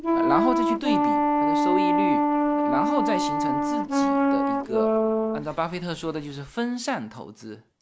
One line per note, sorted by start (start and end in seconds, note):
0.00 0.77 E4
0.79 3.86 D4
3.86 4.63 C#4
4.64 5.41 A3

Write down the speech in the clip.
呃，然后再去对比它的收益率，然后再形成自己的一个，按照巴菲特说的就是分散投资